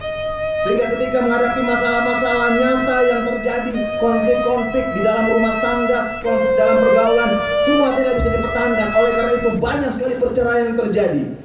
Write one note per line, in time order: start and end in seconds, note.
0.00 0.81 D#5
0.81 3.72 E5
3.74 4.56 D#5
4.56 6.23 E5
6.24 7.06 C5
7.06 7.89 D5
7.90 9.57 E5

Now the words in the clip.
Sehingga ketika menghadapi masalah-masalah nyata yang terjadi, konflik-konflik di dalam rumah tangga, konflik dalam pergaulan, semua tidak bisa dipertahankan. Oleh karena itu banyak sekali perceraian yang terjadi.